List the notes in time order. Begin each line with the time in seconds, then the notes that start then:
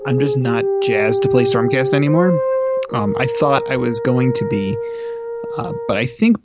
0.00 G#4
0.39 G4
2.05 C5
2.88 A#4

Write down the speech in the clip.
I'm just not jazzed to play Stormcast anymore. Um, I thought I was going to be, uh, but I think